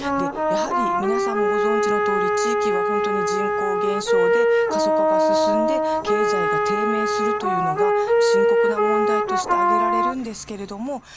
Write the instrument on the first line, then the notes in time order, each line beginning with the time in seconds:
trombone
0.00 C#4
0.35 D#4
0.69 F4
1.02 G4
1.35 G#4
4.06 A#4
4.69 D#4
6.06 G#4
7.42 F#4
7.76 G#4
8.07 A#4
8.76 G#4
9.27 F#4
9.48 F4